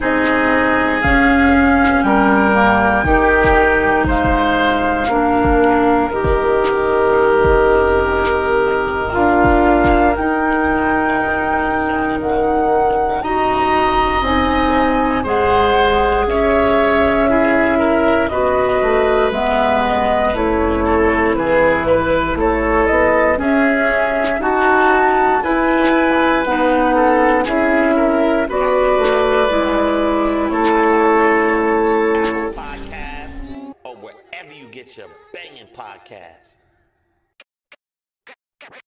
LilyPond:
<<
  \new Staff \with { instrumentName = "flute" } { \time 4/4 \tempo 4 = 59 dis''4 f''4 g''2 | f''2 dis''2~ | dis''4 f''4 g''2 | fis''4 ais''4 gis''4 fis''4 |
e''2 dis''4 e''8 dis''8 | cis''4 b'4 cis''8 dis''8 e''4 | a''4 gis''4 fis''4 e''4 | d''2 cis''2 | }
  \new Staff \with { instrumentName = "oboe" } { \time 4/4 gis'2 ais'4 g'4 | c''4 ais'2.~ | ais'1~ | ais'4 dis''2 c''4 |
cis''4 gis'8 ais'8 b'2~ | b'8 a'8 gis'8 b'8 a'4 gis'4 | fis'4 b'4. a'8 gis'8 ais'8 | b'2 a'2 | }
  \new Staff \with { instrumentName = "clarinet" } { \time 4/4 dis'4 cis'4. ais8 dis'4~ | dis'4 d'4 g'2~ | g'4 f'4 dis'2~ | dis'4 fis'4 dis'4 gis'4~ |
gis'4 e'4 fis'4 b4 | e'2. cis'4 | fis'4 e'4 dis'4 e'4 | fis'4 e'2. | }
  \new Staff \with { instrumentName = "bassoon" } { \time 4/4 c'4 cis'4 g4 dis4 | gis4 ais4 dis2~ | dis4 d'4 dis'2 | dis4 dis'4 c'4 gis4 |
cis'2 b8 a8 gis4 | a4 e4 a8 b8 cis'4 | dis'4 e'4 b4 cis'4 | b8 a8 gis4 a2 | }
>>